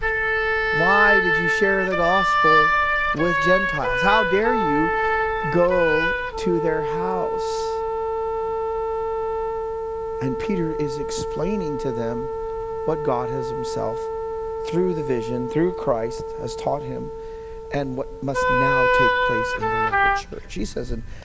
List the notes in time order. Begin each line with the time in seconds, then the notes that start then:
0.01 A4
1.91 D5
3.17 C#5
3.82 B4
4.42 A4
5.69 B4
6.32 A4
18.34 B4
19.61 A4
19.91 G4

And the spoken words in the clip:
why did you share the gospel with Gentiles? How dare you go to their house? And Peter is explaining to them what God has himself, through the vision, through Christ, has taught him, and what must now take place in the local church. He says in